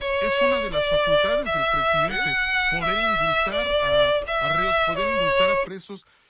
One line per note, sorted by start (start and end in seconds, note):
0.00 0.71 C#5
0.72 1.42 D5
1.45 2.10 E5
2.10 2.80 F#5
2.80 3.51 E5
3.51 4.22 D5
4.27 4.95 E5
4.95 5.65 C#5